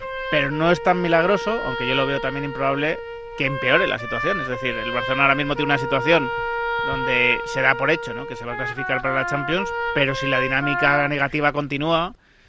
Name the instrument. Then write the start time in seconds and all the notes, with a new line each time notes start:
oboe
0.00 C5
0.50 A#4
3.44 C5
3.97 D5
4.50 C5
5.55 A#4
8.48 G#4
8.76 F#4
9.02 F4
9.55 A#4
10.05 C5
10.59 F4